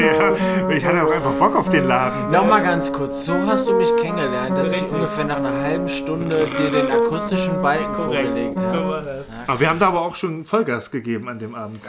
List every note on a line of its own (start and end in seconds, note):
0.00 0.38 D#3
0.38 0.78 F#3
0.82 1.01 F3
1.01 1.18 D#3
1.18 1.59 C#3
1.64 2.00 F#3
2.00 2.41 G#3
2.42 3.24 C#3
3.26 3.47 C#4
3.47 3.64 C4
3.64 4.05 A#3
4.06 4.47 G#3
4.47 4.88 F#3
4.90 5.29 G#3
5.29 6.50 C#3
6.50 6.71 C#4
6.71 6.90 C4
6.90 7.11 A#3
7.11 7.30 G#3
7.30 7.71 F#3
7.74 8.11 G#3
8.11 8.52 C#3
8.55 8.96 F#3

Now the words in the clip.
ja, ich hatte auch einfach Bock auf den Laden. Nochmal ganz kurz, so hast du mich kennengelernt, dass ich Richtig. ungefähr nach einer halben Stunde dir den akustischen Balken vorgelegt so habe. war das. Aber wir haben da aber auch schon Vollgas gegeben an dem Abend.